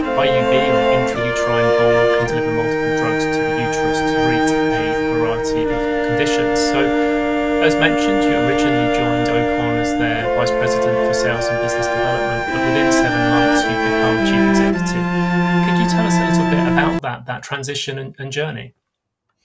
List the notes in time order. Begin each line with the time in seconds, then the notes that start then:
0.00 A3 C4 C5 F5
1.15 A#3 F4 A#4 D5
2.25 D#3 D#4 G5
5.64 D4 F5
5.70 A#3
10.20 A3 F4 C5
11.32 A#3 D5 G5
12.47 C4 E4 C5
13.06 A#3 D4
13.62 A3 E4
14.18 G3
14.73 F3 F4 A5
15.88 E4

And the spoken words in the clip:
IUB or intrauterine ball can deliver multiple drugs to the uterus to treat a variety of conditions. So as mentioned, you originally joined Ocon as their vice president for sales and business development, but within seven months you'd become chief executive. Could you tell us a little bit about that that transition and, and journey?